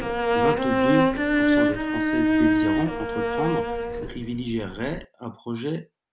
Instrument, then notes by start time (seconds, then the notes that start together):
cello
0.00 A#3
0.57 C4
1.16 D4
1.75 D#4
2.86 A#3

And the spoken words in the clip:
22% des Français désirant entreprendre privilégieraient un projet